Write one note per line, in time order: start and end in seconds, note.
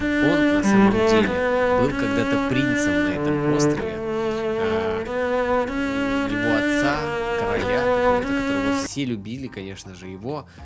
0.00 0.63 D4
0.63 0.92 G3
0.92 1.23 A3
1.26 1.89 B3
1.90 2.51 C#4
2.51 3.13 D4
3.13 3.77 D3
3.80 5.06 A3
5.06 5.68 B3
5.68 6.30 C#4
6.30 6.93 D4
6.93 7.56 A#3
7.62 8.22 B3
8.22 8.86 C#4